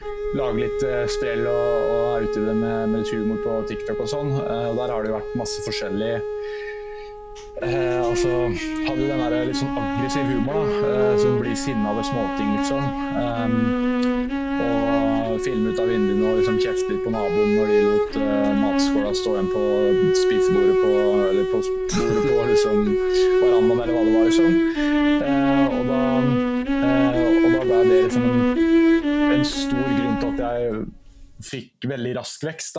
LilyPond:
\new Staff \with { instrumentName = "viola" } { \time 4/4 \tempo 4 = 63 gis'1~ | gis'1 | f'4 dis'4 cis'4 gis4 | cis'2 b4 cis'4 |
fis'2 gis'4 cis'4 | fis'2. gis'4 | fis'4 e'4 d'8 cis'8 b4 | cis'8 e'8 fis'8 b8 e'8 d'8 cis'4 | }